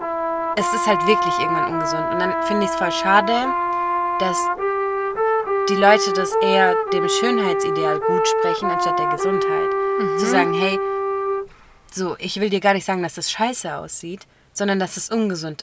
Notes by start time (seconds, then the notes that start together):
0.00 E4
0.59 F4
1.70 E4
3.43 F4
4.58 G4
5.15 A4
5.46 G4
6.30 A4
6.86 G4
8.01 A4
8.61 F4
9.18 G4